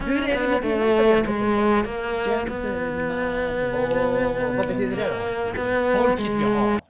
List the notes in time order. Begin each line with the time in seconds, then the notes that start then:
0.00 C#4
0.33 B3
0.62 A3
1.26 G#3
1.84 A#3
2.48 B3
4.92 A#3
5.56 B3
6.17 G#3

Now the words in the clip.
Hur är det med dina italienska kunskaper? Gente di mare. Åh, vad betyder det då? Ja, folket vi har.